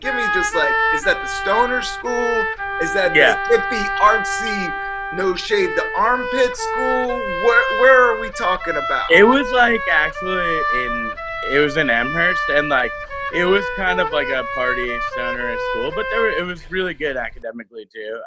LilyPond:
\new Staff \with { instrumentName = "oboe" } { \time 4/4 \tempo 4 = 117 gis'4 a'4 g'2 | a'4 g'2.~ | g'2~ g'8. a'4 b'16~ | b'8. a'4 c''2~ c''16~ |
c''16 d''8 e''4 a'8 b'8 cis''4 d''16~ | d''4.~ d''16 e''4 d''4~ d''16~ | d''4. cis''8 b'4 a'8 b'8 | cis''4 d''8 c''8 b'4 c''4 | }